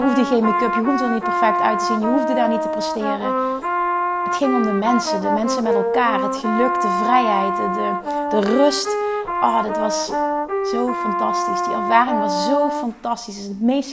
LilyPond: \new Staff \with { instrumentName = "trombone" } { \time 4/4 \tempo 4 = 149 cis'4 f'4 fis'4 f'4~ | f'4 dis'2~ dis'8 cis'8 | c'4 f'2 g'4 | f'8 dis'8 d'8 c'8 ais4 c'4 |
f'1 | d'4 g'4 gis'4 f'4 | dis'4 d'4 g'4 f'4~ | f'2 d'2 | }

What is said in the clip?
hoefde geen make-up. Je hoefde er niet perfect uit te zien. Je hoefde daar niet te presteren. Het ging om de mensen. De mensen met elkaar. Het geluk, de vrijheid, de, de rust. Oh, dat was zo fantastisch. Die ervaring was zo fantastisch. Het is het meest